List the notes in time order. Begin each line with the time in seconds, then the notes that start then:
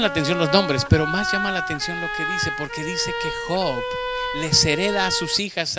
0.00 C#4
0.90 F#4
1.79 G#4
2.68 A#4
3.59 B4
4.49 A#4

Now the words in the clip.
la atención los nombres, pero más llama la atención lo que dice, porque dice que Job les hereda a sus hijas